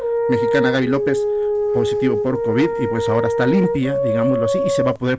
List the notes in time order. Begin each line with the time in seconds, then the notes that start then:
0.00 A#4
0.80 G#4
2.29 A#4
3.82 C#5